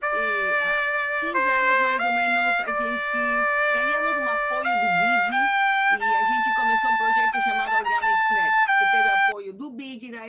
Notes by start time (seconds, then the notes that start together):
0.02 D5
1.34 C5
1.98 F5
2.66 D5
4.64 F5
5.31 G5
6.00 A5
7.33 G5
7.66 A5
7.84 A#5
8.01 A5
8.67 G5